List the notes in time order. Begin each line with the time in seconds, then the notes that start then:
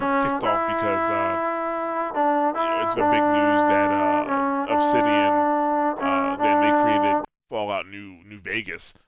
0.00 C#4
0.44 E4
2.14 D4
2.54 E4
2.99 D4
4.26 C#4
4.68 D4
6.00 C#4
6.38 D4